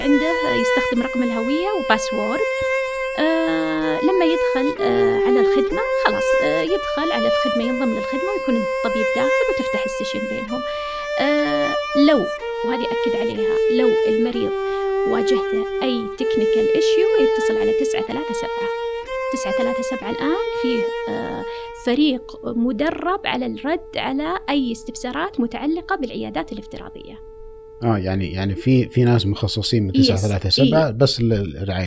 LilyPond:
\new Staff \with { instrumentName = "violin" } { \time 4/4 \tempo 4 = 63 b'4 c''2. | b'4 g'4 c''4 d''4 | c''2. d''4~ | d''4 ais'4 a'4 g'4~ |
g'4 a'2 ais'4 | c''4 ais'2 a'4~ | a'1~ | a'1 | }